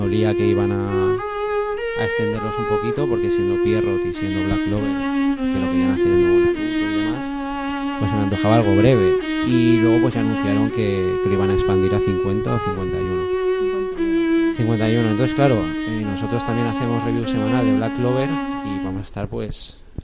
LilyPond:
\new Staff \with { instrumentName = "viola" } { \time 4/4 \tempo 4 = 101 f'4. fis'8 gis'4 ais'4 | gis'4 f'2 dis'4 | cis'4 c'4 f'4 dis'4 | cis'2 dis'8 e'8 fis'8 dis'8 |
e'4 cis'4 fis'2~ | fis'4 gis'8 fis'2 e'8~ | e'8 dis'2~ dis'8 cis'4~ | cis'4 c'4 cis'2 | }